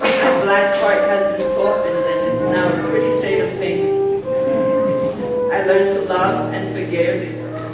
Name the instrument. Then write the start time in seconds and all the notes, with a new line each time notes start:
horn
0.00 C5
0.47 D5
1.38 C5
2.81 B4
3.29 A4
3.54 G4
4.23 C5
5.18 B4
5.63 G4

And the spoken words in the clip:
My black heart has been softened and is now a pretty shade of pink. I learned to love and forgive,